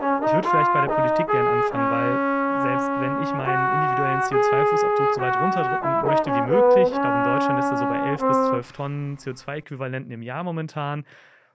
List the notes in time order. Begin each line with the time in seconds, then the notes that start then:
0.00 C#4
0.21 D#4
0.44 F4
0.89 D#4
1.28 G#4
1.71 C#4
3.45 F#4
4.31 G#4
5.18 F#4
5.83 E4
6.05 D#4
6.26 C#4
6.48 B3
6.91 C#4
8.18 C4